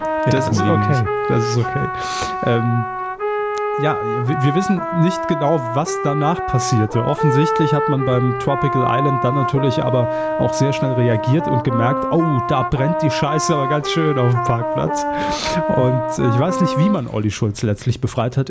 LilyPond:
\new Staff \with { instrumentName = "trombone" } { \time 4/4 \tempo 4 = 113 dis'4 fis'4 gis'4 fis'4~ | fis'2 gis'2 | fis'4 e'2 g'4 | fis'4 e'8 a'4. g'4 |
f'2 dis'2~ | dis'4. d'8 c'4 f'4 | dis'4 f'4 g'4 f'8 dis'8 | d'4 dis'4. cis'8 c'4 | }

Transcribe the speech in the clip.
das ja, ist okay. Das ist okay. Ähm, ja, wir wissen nicht genau, was danach passierte. Offensichtlich hat man beim Tropical Island dann natürlich aber auch sehr schnell reagiert und gemerkt, oh, da brennt die Scheiße aber ganz schön auf dem Parkplatz. Und ich weiß nicht, wie man Olli Schulz letztlich befreit hat.